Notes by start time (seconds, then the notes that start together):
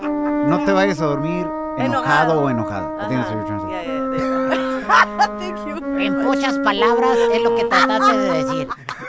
0.00 D4
0.95 D#4
3.84 C4
4.81 G#3
5.78 C#4
6.76 A#3
7.69 C4